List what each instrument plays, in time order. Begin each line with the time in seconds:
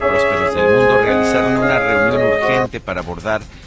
0.00 tuba C#4, trombone G#4, horn C#5, trumpet E5
0.54 tuba G#3, horn C5, trumpet G#5
1.04 tuba C4, horn D#5, trumpet F#5
1.60 tuba C#4, trumpet F5
1.87 horn C#5
2.11 tuba G#3, trumpet D#5
2.41 trombone F#4, horn C5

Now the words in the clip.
prósperos del mundo, realizaron una reunión urgente para abordar